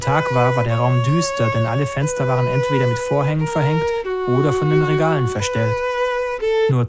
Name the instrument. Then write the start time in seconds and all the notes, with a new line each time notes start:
violin
0.00 B4
0.68 C#5
2.00 B4
3.39 A#4
4.04 F#4
5.38 B4
6.40 A4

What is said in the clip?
Tag war, war der Raum düster, denn alle Fenster waren entweder mit Vorhängen verhängt oder von den Regalen verstellt. Nur